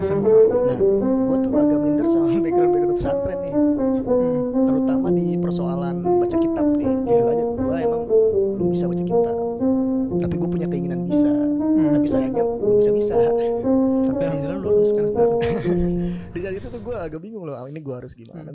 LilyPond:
\new Staff \with { instrumentName = "tuba" } { \time 4/4 \tempo 4 = 119 g8 a8 b8 g8 c'4 d'4 | e'4 f'4 cis'4 d'8 c'8 | b4 c'4 f2 | f'8 e'8 d'8 c'8 ais4 c'8 ais8 |
a8 g8 f4 ais4 c'4 | f2 d'4 dis'8 d'8 | c'8 ais8 gis4 ais4 c'4 | cis'4 gis4 ais4 f4 | }